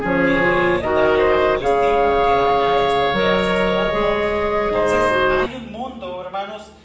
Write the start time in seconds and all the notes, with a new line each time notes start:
0.00 F3 C#4 G#4
0.06 C#5
0.41 F4
0.81 D#3 F#4 A#4 D#5
1.18 C5
1.60 C#3 G#4 C#5 F5
3.13 F#3 A#4 D#5
3.92 G#3 G#4
4.70 G#2 C5
5.10 F#4